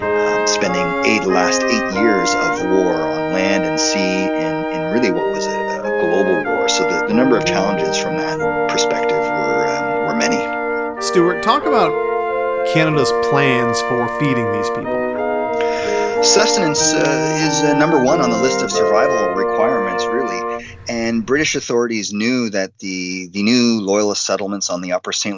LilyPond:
<<
  \new Staff \with { instrumentName = "trumpet" } { \time 4/4 \tempo 4 = 93 c''4 f''4 dis''4 f''4 | g''1 | ais''4 gis''4 f''4 g''4~ | g''4 f''2.~ |
f''4 d''4 f''2 | d''2. dis''8 f''8~ | f''2 g''2 | f''4 dis''4 d''2 | }
  \new Staff \with { instrumentName = "horn" } { \time 4/4 gis'2 c''4 ais'4~ | ais'1~ | ais'4 c''4 ais'2~ | ais'1~ |
ais'2 c''8 ais'8 c''4 | ais'2. fis'8 gis'8 | ais'1 | a'8 ais'8 c''4 ais'2 | }
  \new Staff \with { instrumentName = "trombone" } { \time 4/4 dis'4 cis'4 gis'8 g'8 f'4 | dis'1~ | dis'2 d'4 dis'4~ | dis'4 d'2.~ |
d'4 g'4 f'2~ | f'2. dis'4~ | dis'4 d'4 dis'4 d'4 | c'4 f'2. | }
  \new Staff \with { instrumentName = "tuba" } { \time 4/4 gis4 cis'4 c'4 d'4 | dis'1 | g4 gis4 ais4 dis8 f8 | g8 dis8 ais2.~ |
ais2 a2 | ais2. b4 | ais8 gis8 ais4 dis2 | f8 g8 a4 ais2 | }
>>